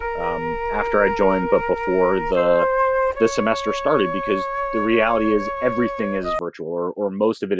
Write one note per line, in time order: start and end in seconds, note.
0.00 2.33 A#4
2.35 3.13 C5
3.15 6.23 C#5
6.23 6.39 D#5